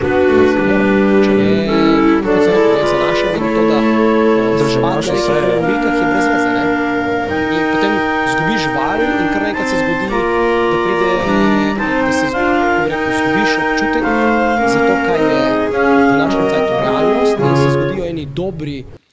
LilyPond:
<<
  \new Staff \with { instrumentName = "clarinet" } { \time 4/4 \tempo 4 = 107 b'2. a'4 | d''2 cis''2~ | cis''4 d''4 f''2~ | f''4 g''2.~ |
g''4 a''4 ais''2~ | ais''4 a''8 g''8 f''4 g''4~ | g''4 f''2 dis''4 | f''4 dis''2 cis''4 | }
  \new Staff \with { instrumentName = "viola" } { \time 4/4 fis'4 g'2 e'4 | a'4 b'4 a'2~ | a'4 ais'2.~ | ais'1~ |
ais'4 c''4 d''2~ | d''4 c''4. ais'4.~ | ais'4 c''4 ais'4. gis'8~ | gis'4 ais'4 gis'2 | }
  \new Staff \with { instrumentName = "clarinet" } { \time 4/4 d'2. cis'4 | d'8 e'8 f'4 e'2~ | e'4 f'4 d'2~ | d'4 dis'2.~ |
dis'2 f'2 | d'4 dis'4 f'4 dis'4~ | dis'2 cis'4 dis'4 | cis'4. c'16 ais16 c'4 f'4 | }
  \new Staff \with { instrumentName = "double bass" } { \time 4/4 b8 a8 g2. | fis8 gis4. a2~ | a4 ais2.~ | ais4 dis'2. |
d'4 c'4 ais2 | g4 c'4 d'4 dis'4~ | dis'4 a4 ais4 c'4 | cis'4 fis4 gis4 cis4 | }
>>